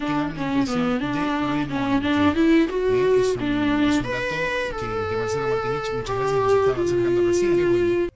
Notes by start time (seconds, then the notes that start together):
0.00 D4
0.36 C#4
0.67 B3
1.00 D4
1.69 C#4
2.01 D4
2.34 E4
2.68 F#4
3.40 D4
4.04 B4
4.71 A4
6.06 G4
6.75 F4